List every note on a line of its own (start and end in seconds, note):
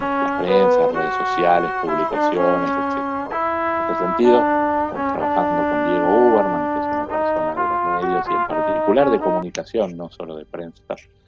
0.00 0.46 C#4
0.46 0.94 B3
0.94 1.87 F#4
1.87 2.11 E4
2.13 2.35 D4
2.35 3.30 C#4
3.31 4.23 E4
4.23 4.94 D4
4.95 5.19 C#4
5.19 7.08 D4
7.10 7.56 D#4
7.56 8.02 F4
8.02 8.25 F#4
8.26 8.49 F4
8.50 8.97 D#4
8.97 9.20 C#4
9.20 9.43 D#4